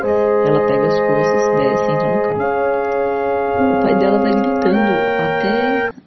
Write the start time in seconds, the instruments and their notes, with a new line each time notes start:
0.00 tuba G#3, trombone G#4, horn C5
0.06 trumpet D#5
2.36 tuba C#4, horn C#5, trumpet F5
3.57 tuba C4
4.72 tuba A#3, trombone A#4, trumpet G5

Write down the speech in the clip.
Ela pega as coisas, desce e entra no carro. O pai dela vai gritando até